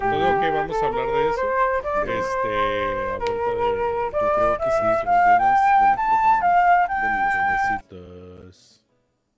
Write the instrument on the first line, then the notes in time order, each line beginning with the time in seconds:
flute
0.00 G4
0.69 A4
0.91 A#4
1.36 C5
1.83 D5
2.06 C5
3.19 A#4
4.12 D5
4.58 E5
5.05 F5
5.38 G5
5.96 A5
6.41 F5
6.87 G5